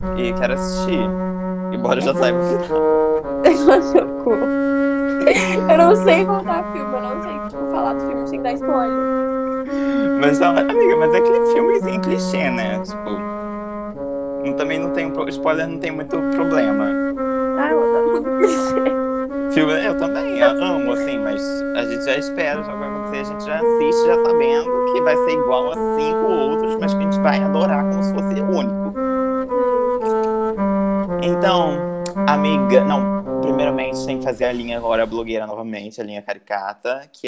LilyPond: \new Staff \with { instrumentName = "bassoon" } { \time 4/4 \tempo 4 = 56 fis2 f8 dis8 cis4 | cis'4 fis4 gis4 cis4 | c'4 cis'4 ais4 fis4 | gis4 cis2 cis'4 |
c'8 ais8 c'4 cis'2~ | cis'4 gis4 ais4 b4 | a4 g2 c'8 b8 | a8 g8 f4 g4 c4 | }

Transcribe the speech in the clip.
E quero assistir. Embora já saiba o final. Eu não sei contar filme, eu não sei, tipo, falar do filme sem dar spoiler. Mas, amiga, mas é aquele filme em clichê, né? Tipo, não, também não tem, spoiler não tem muito problema. Ah, eu adoro filme clichê. Filme, eu também, eu amo, assim, mas a gente já espera, já vai acontecer, a gente já assiste já sabendo que vai ser igual a cinco outros, mas que a gente vai adorar como se fosse único. Sim. Então, amiga, não, primeiramente tem que fazer a linha agora blogueira novamente, a linha caricata, que